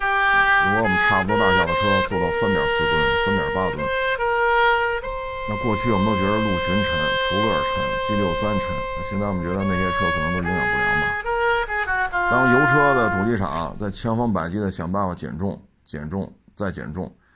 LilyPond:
\new Staff \with { instrumentName = "oboe" } { \time 4/4 \tempo 4 = 144 g'2 gis'4 ais'4 | c''4 ais'2.~ | ais'4 c''4 ais'2 | c''1~ |
c''1~ | c''2. cis''4~ | cis''4 gis'2 ais'4 | gis'8 fis'8 f'2. | }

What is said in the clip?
啊，如果我们差不多大小的车做到三点四吨、三点八吨，那过去我们都觉得陆巡沉、途乐沉、G 六三沉，那现在我们觉得那些车可能都营养不良吧。当油车的主机厂在千方百计的想办法减重、减重再减重，